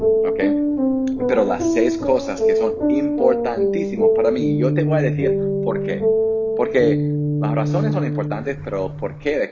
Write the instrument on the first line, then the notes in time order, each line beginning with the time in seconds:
tuba
0.00 A3
0.39 D4
0.77 C4
1.19 B3
1.59 E4
2.01 C#4
2.38 A3
2.80 D4
3.17 A#3
3.55 G3
3.97 A3
4.37 D3
5.20 G3
5.99 A3
6.78 D3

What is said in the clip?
¿Ok? Pero las seis cosas que son importantísimas para mí, y yo te voy a decir por qué. Porque las razones son importantes, pero el porqué de